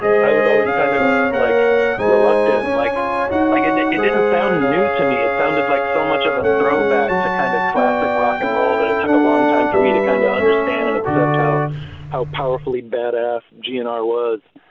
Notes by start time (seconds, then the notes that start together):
0.00 G#3 G#4 C5 D#5
0.64 C#4 C#5 F5
0.98 C4
1.30 A#3 A#4 F#5
1.97 G#3 D#4 C5 G#5
2.62 C#4 C#5
2.95 F4
3.28 D#4 F#4 F#5
3.95 G#3 G#4 C5
4.59 C#4 C#5 F5
6.41 A3 C#4 F#5
6.76 G#3
7.08 F#3 F#4 A5
7.73 B3 D5 G5
8.40 C#4 E4 A4
9.05 D4 F#5
9.71 G3 B4 E5
10.04 C#4
10.19 B3
10.36 A3 C#4 A4
11.04 D3 F#4 D5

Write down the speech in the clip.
I was always kind of like reluctant, like. Like it, it didn't sound new to me. It sounded like so much of a throwback to kind of classic rock and roll that it took a long time for me to kind of understand and accept how how powerfully badass GNR was.